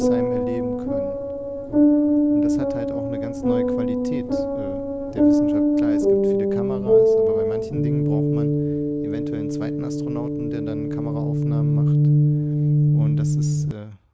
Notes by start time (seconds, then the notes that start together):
0.00 B3
0.85 C#4
1.72 D4
2.58 C#4
3.42 B3
4.29 C#4
5.17 D4
6.01 G3
6.85 A3
7.71 D3